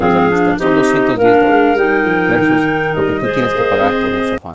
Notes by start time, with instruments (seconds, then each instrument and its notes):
0.00 tuba F3, clarinet C4 G#4, flute F5
0.30 clarinet D4
0.58 tuba C4, clarinet D#4 G4, flute D#5
1.16 tuba A#3, clarinet D4 A#4, flute F5
1.48 tuba G#3
1.74 tuba G3, clarinet D#4, flute G5
2.05 tuba F3
2.38 tuba D#3
2.94 tuba G3, flute D#5
3.22 tuba G#3, clarinet G#4 C5
3.55 tuba A#3
3.80 tuba C4